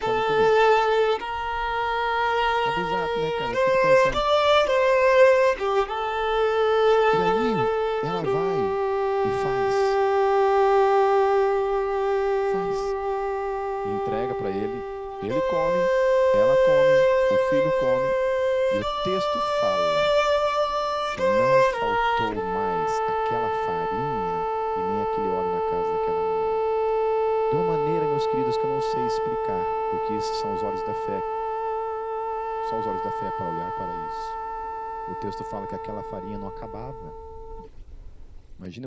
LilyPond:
\new Staff \with { instrumentName = "violin" } { \time 4/4 \tempo 4 = 51 a'4 ais'2 c''8 d''8 | c''8. g'16 a'2 g'4~ | g'1~ | g'4 c''2. |
d''2 c''8 ais'8 a'4~ | a'1~ | a'1~ | a'1 | }